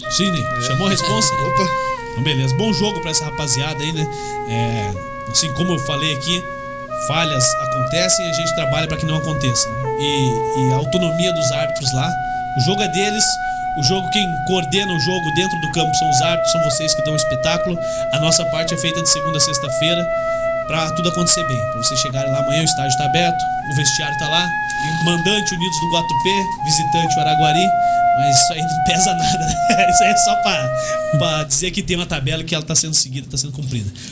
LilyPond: \new Staff \with { instrumentName = "flute" } { \time 4/4 \tempo 4 = 61 dis''4 c''4 ais'2 | gis'4 cis''2 dis''4 | e''4 cis''4 a'4 e''4 | fis''2. gis''4 |
fis''8 e''8 dis''4 e''4 cis''4 | e''4 dis''4. e''8 fis''4 | gis''2 ais''4 gis''8 fis''8 | f''4 fis''4 f''4 dis''4 | }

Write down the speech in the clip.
Sidney, chamou a responsa? Opa! Então, beleza. Bom jogo pra essa rapaziada aí, né? É, assim como eu falei aqui, falhas acontecem, a gente trabalha pra que não aconteça, né? E, e a autonomia dos árbitros lá, o jogo é deles. O jogo, quem coordena o jogo dentro do campo são os árbitros, são vocês que dão o espetáculo. A nossa parte é feita de segunda a sexta-feira pra tudo acontecer bem. Pra vocês chegarem lá amanhã, o estádio tá aberto, o vestiário tá lá, mandante Unidos do Guatupê, visitante o Araguari. Mas isso aí não pesa nada, né? Isso aí é só pra dizer que tem uma tabela que ela tá sendo seguida, tá sendo cumprida.